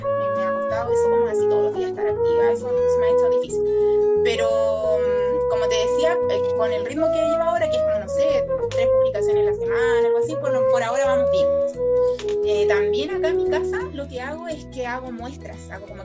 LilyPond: \new Staff \with { instrumentName = "horn" } { \time 4/4 \tempo 4 = 138 cis''2 ais'4 gis'4 | fis'8 gis'8 ais'4 b'2 | gis'2 cis''4 b'4~ | b'1 |
e''4. dis''4 cis''4 c''16 ais'16 | c''4 gis'4 ais'4.~ ais'16 cis''16 | c''4 cis''2 b'4 | gis'2 fis'2 | }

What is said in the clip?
Me, ha costado eso como así todos los días estar activa. Eso se me ha hecho difícil. Pero mm, como te decía, eh, con el ritmo que lleva ahora, que es como, no sé, tres publicaciones a la semana, algo así, por, por ahora vamos bien. Eh, también acá en mi casa lo que hago es que hago muestras, hago como